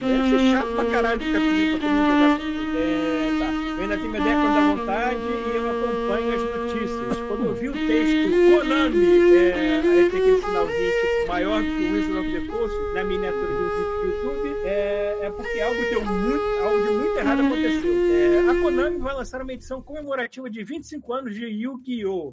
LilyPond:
\new Staff \with { instrumentName = "viola" } { \time 4/4 \tempo 4 = 101 c'4 ais4 dis'4 d'4 | dis'2. d'4 | ais1~ | ais4 dis'4 f'8 dis'8 f'4 |
dis'8 f'8 fis'8 gis'8 ais'4 dis'4~ | dis'4 gis'2.~ | gis'2 ais'4 gis'4~ | gis'4 cis'8 dis'8 f'2 | }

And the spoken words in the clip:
Deve ser chato pra caralho ficar pedindo pra todo mundo jogar contigo. É, tá. Eu ainda tenho meu deck quando dá vontade e eu acompanho as notícias. Quando eu vi o texto Konami, é, aí tem aquele sinalzinho tipo maior do que o Wizard of the Coast na miniatura de um vídeo de YouTube, é, é porque algo deu muito, algo de muito errado aconteceu. É, a Konami vai lançar uma edição comemorativa de 25 anos de Yu-Gi-Oh!